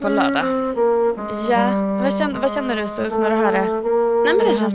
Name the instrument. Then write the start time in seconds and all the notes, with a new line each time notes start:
bassoon
0.00 C#4
0.38 C4
0.74 A#3
1.16 G#3
1.53 G3
2.31 G#3
3.09 A3
3.83 A#3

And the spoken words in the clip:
på lördag. Ja, vad känner, vad känner du Sus när du hör det? Nej men det känns